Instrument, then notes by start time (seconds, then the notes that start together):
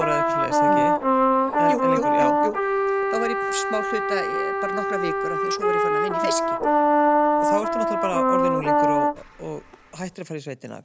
trombone
0.00 E4
0.49 D4
1.01 C4
1.53 D4
1.77 C4
2.01 D4
2.54 G4
5.61 G#4
6.10 E4
6.63 D4
7.62 E4
8.12 C4
8.64 D4